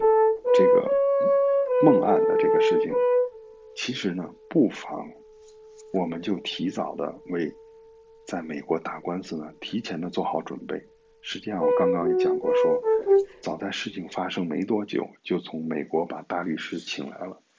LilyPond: \new Staff \with { instrumentName = "horn" } { \time 4/4 \tempo 4 = 145 a'4 b'4 cis''2 | b'4 a'2 b'4 | a'1~ | a'1~ |
a'1~ | a'1~ | a'1 | b'4 fis'4 b'4 a'8 g'8 | }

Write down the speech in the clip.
这个孟案的这个事情，其实呢，不妨我们就提早的为在美国打官司呢，提前的做好准备。实际上，我刚刚也讲过说。早在事情发生没多久，就从美国把大律师请来了，